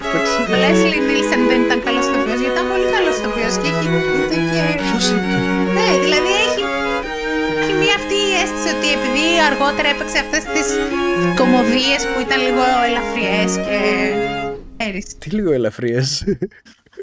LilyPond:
<<
  \new Staff \with { instrumentName = "violin" } { \time 4/4 \tempo 4 = 132 e''4 dis''8 cis''8 b'2 | cis''4 dis''2. | e''8 fis''4 gis''4 fis''4.~ | fis''8 cis''4 dis''4 f''4 g''8~ |
g''4. gis''2~ gis''8~ | gis''2. f''8 fis''8 | gis''2 fis''4 f''4~ | f''4 dis''2 f''4 | }
  \new Staff \with { instrumentName = "violin" } { \time 4/4 cis''8 b'8 a'4 gis'2 | fis'2 b'2~ | b'2~ b'8 ais'8 gis'8 ais'8~ | ais'4. b'8 dis''8 cis''8 b'8 ais'8~ |
ais'4. c''2~ c''8~ | c''2. gis'4 | cis''4 c''4 ais'4 gis'4 | ais'2 gis'2 | }
  \new Staff \with { instrumentName = "viola" } { \time 4/4 gis'4 fis'8 e'8 dis'4 e'4 | cis'4 b4 fis'4 gis'4~ | gis'8 fis'4 e'8 dis'8 cis'8 b8 cis'8~ | cis'8 fis'4. ais'8 gis'4 dis'8~ |
dis'1~ | dis'2. cis'8 dis'8 | f'4 dis'4 cis'2~ | cis'2 c'4 gis4 | }
  \new Staff \with { instrumentName = "cello" } { \time 4/4 cis'4 fis4 gis2 | ais4 b4. ais8 gis8 fis8 | e4 dis8 e4 fis4.~ | fis4. b4 cis'4 dis'8~ |
dis'8 dis4 gis2~ gis8~ | gis2. cis'4~ | cis'8 f8 fis8 gis8 ais8 c'8 cis'8 c'8 | ais8 gis8 fis4 gis4 cis4 | }
>>